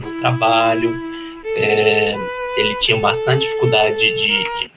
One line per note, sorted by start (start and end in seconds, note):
0.03 1.43 E4
1.43 2.12 A4
2.12 2.84 B4
2.86 4.28 A4
4.28 4.63 A#4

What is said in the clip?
no trabalho, é, ele tinha bastante dificuldade de, de, de